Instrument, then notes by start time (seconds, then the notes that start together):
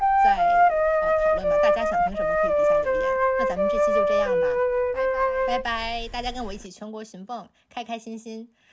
flute
0.00 G5
0.36 F5
0.69 D#5
1.42 D5
1.77 D#5
1.91 F5
2.14 D#5
2.48 D5
2.84 C5
3.56 D5
4.25 B4
4.95 C5